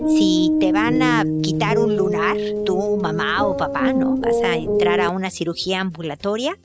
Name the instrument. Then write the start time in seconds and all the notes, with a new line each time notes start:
tuba
0.00 D#4
0.86 D#3
1.65 G#3
3.37 C#4
3.78 C4
4.22 A#3
4.65 G#3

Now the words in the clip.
Si te van a quitar un lunar, tu mamá o papá, ¿no? Vas a entrar a una cirugía ambulatoria.